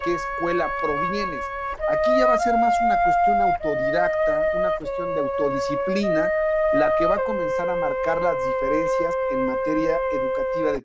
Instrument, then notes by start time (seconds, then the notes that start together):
flute
0.00 C#5
1.78 D#5
2.38 F5
3.59 D#5
4.83 C#5
6.01 D#5
7.16 C5